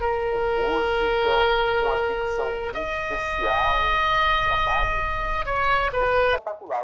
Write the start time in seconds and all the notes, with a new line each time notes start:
0.00 A#4
2.74 D#5
5.45 C#5
5.92 B4